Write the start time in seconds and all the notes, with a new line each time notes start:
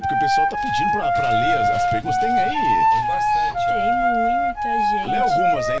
0.00 G5
0.51 G#5
1.01 F5
2.02 F#5
2.53 A5
3.02 G#5
3.53 F5
4.54 G#5
5.05 F#5
5.29 F5
5.54 D#5